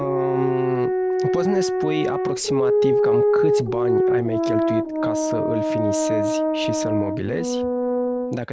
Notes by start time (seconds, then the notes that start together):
0.00 F#4
2.44 G#4
3.64 F#4
4.24 E4
4.84 D#4
7.25 B3